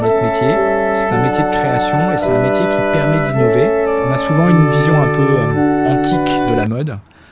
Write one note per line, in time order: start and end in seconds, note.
0.00 0.54 A3
0.00 1.11 C#4
0.00 2.21 A4
0.00 1.10 E5
0.54 1.09 G3
1.10 2.21 F#3
1.10 3.31 D4
1.10 2.20 F#5
2.20 3.34 G3
2.20 3.32 B4
2.20 3.86 E5
3.31 4.44 A3
3.31 4.42 C#4
3.31 6.10 A4
3.86 5.53 D5
4.44 5.53 D3
4.44 6.66 F#4
5.53 6.64 D4
5.53 6.65 F#5
6.10 6.66 B4